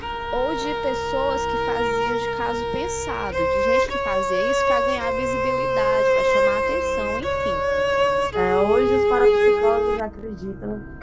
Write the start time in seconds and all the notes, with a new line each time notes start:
0.00 A#4
3.32 C5
3.89 C#5
5.00 C5
7.22 C#5
8.32 G#4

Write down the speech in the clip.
ou de pessoas que faziam de caso pensado, de gente que fazia isso para ganhar visibilidade, para chamar atenção, enfim. É, hoje os parapsicólogos acreditam